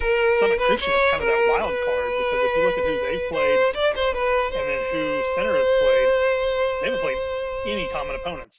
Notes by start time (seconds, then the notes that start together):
0.00 A#4
0.58 B4
0.80 C#5
1.19 A#4
1.61 B4
3.33 C5
3.74 D5
3.95 C5
4.14 B4
4.51 C5